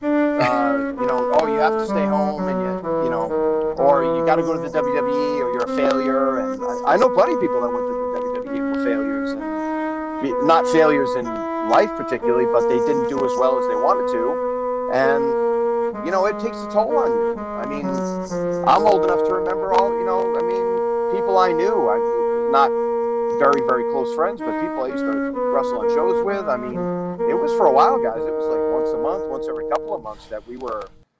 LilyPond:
\new Staff \with { instrumentName = "bassoon" } { \time 4/4 \tempo 4 = 64 d'8 cis'8 b8 a8 g8 fis8 e8 dis8 | e4 b4 c'4 b4~ | b4 cis'4 dis'4 b4 | e'4 ais4 b2 |
ais4 gis4 ais8 gis8 fis8 f8 | dis4 ais2.~ | ais2 dis'8 cis'8 b8 ais8 | gis8 f8 ais4 dis2 | }